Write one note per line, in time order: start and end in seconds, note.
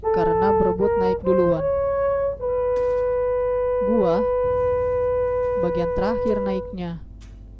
0.02 0.78 A4
0.78 1.18 A#4
1.23 1.56 C5
1.56 2.36 C#5
2.39 6.79 B4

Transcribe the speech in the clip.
karena berebut naik duluan. Gua bagian terakhir naiknya.